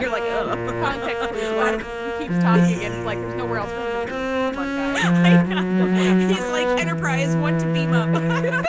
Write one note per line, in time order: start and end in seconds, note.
0.03 0.46 A#3
0.46 0.91 A#2
0.92 1.34 A#3
1.34 1.79 A3
1.81 2.27 A#3
2.28 2.74 F3
2.75 3.62 A#2
3.62 4.07 A#3
4.10 4.54 C4
4.54 4.99 C#4
5.01 5.45 F3
5.45 6.36 F#3
6.36 6.81 B3
6.81 8.63 E3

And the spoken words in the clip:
You're like, oh. context clues, Wes. He keeps talking, and it's like there's nowhere else for him to move. Come on, guys. Like, he doesn't wanna have a He's like. Enterprise, want to beam up. He's